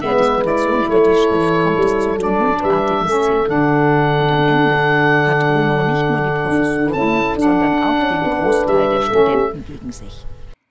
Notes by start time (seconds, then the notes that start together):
0.00 G#3 B3 B4 E5
0.43 E4 D5
0.88 A3 A4 C#5
1.30 E3
1.76 G3
2.16 F#3 D4 D5
2.59 G3 B4 E5
3.02 A3 C#4 A4
3.46 D3 D4 F#5
6.49 D4
6.92 C#4 E4 A5
7.35 D4
7.41 F#5
7.99 C#4
8.24 B3 B4
8.43 A3
8.67 G3 E5
9.07 A3 C#4 A4
9.30 G4